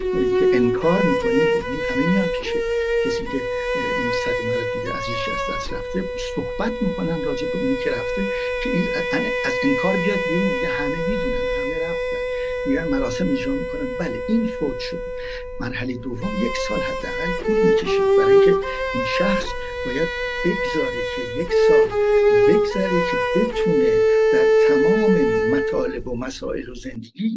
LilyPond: \new Staff \with { instrumentName = "viola" } { \time 4/4 \tempo 4 = 74 fis'4 b'8 ais'8 b'4 ais'4 | b'2 cis''4 b'4~ | b'1~ | b'1~ |
b'1 | c''4 b'8 a'8 g'4 c''4 | b'2~ b'8 a'8 gis'4 | b'4 a'2. | }